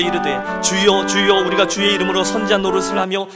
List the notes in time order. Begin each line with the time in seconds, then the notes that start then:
0.00 G3 B3 D4 G4
0.43 F#3 A3 A4
0.86 G3 D4 G4 B4
1.31 E3 E4 C5
1.75 F#3 D4 A4 D5
1.97 C5
2.17 G3 G4 B4
2.61 A3 C#4 E4 A4
2.88 G3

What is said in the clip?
이르되 주여 주여 우리가 주의 이름으로 선지한 노릇을 하며